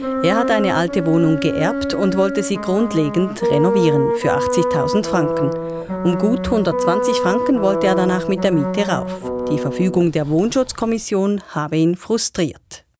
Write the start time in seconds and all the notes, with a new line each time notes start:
0.00 C4
0.86 C#4
2.53 G#3
3.39 A#3
4.19 B3
5.00 E3
5.87 F#3
6.68 B3
7.53 E3
8.35 F#3
9.19 B2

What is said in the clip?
Er hat eine alte Wohnung geerbt und wollte sie grundlegend renovieren für 80.000 Franken. Um gut 120 Franken wollte er danach mit der Miete rauf. Die Verfügung der Wohnschutzkommission habe ihn frustriert.